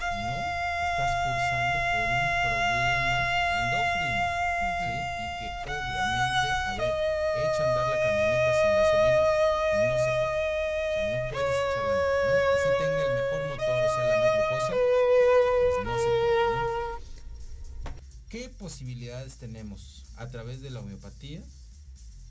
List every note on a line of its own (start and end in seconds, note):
0.00 5.66 F5
5.68 6.78 F#5
6.78 11.31 D#5
11.33 13.58 C#5
13.58 14.71 D#5
14.71 15.84 B4
15.84 16.97 A#4